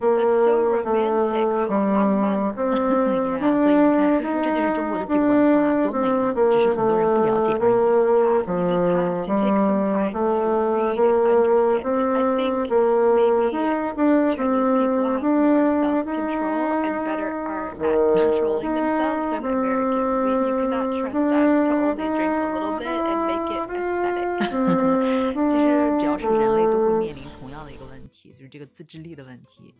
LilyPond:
\new Staff \with { instrumentName = "bassoon" } { \time 4/4 \tempo 4 = 71 ais4 a4 g4 c'4 | d'4 dis'4 d'4 c'8 ais8 | a4 ais4 f4 g4 | a4 ais4 c'4 ais4 |
dis'8 d'8 c'4 d'4 dis'4~ | dis'4 dis4 dis'4 c'4~ | c'4 d'4 dis'4 e'4 | f'4 c'4 d'4 a4 | }